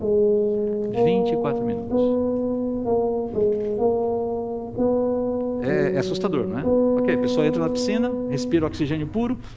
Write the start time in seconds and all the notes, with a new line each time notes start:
0.00 G#3
0.94 A#3
1.90 B3
2.84 A#3
3.34 G#3
3.78 A#3
4.77 B3
5.67 F#3
6.63 B3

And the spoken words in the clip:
24 minutos. É, é assustador, não é? Ok, a pessoa entra na piscina, respira oxigênio puro,